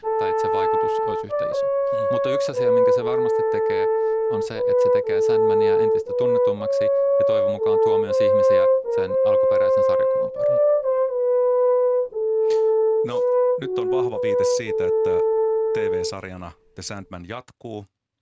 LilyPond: \new Staff \with { instrumentName = "horn" } { \time 4/4 \tempo 4 = 119 a'2~ a'8 d''8 cis''4~ | cis''4 b'4 a'2~ | a'4 b'4 a'2 | b'4 cis''2 a'4 |
c''4. ais'8 c''2~ | c''8 d''4 c''8 b'2 | a'2 b'4 fis'4 | b'4 a'2. | }